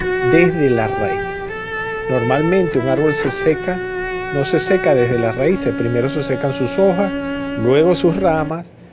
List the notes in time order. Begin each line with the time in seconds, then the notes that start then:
0.00 F#4
0.49 G4
1.48 A4
2.74 E4
2.97 A4
3.27 G4
3.50 F#4
5.50 C#4